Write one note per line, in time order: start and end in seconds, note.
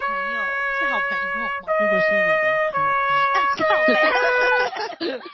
0.00 1.63 C#5
1.67 2.72 D#5
2.72 3.55 C#5
3.59 4.11 D#5
4.11 4.66 B4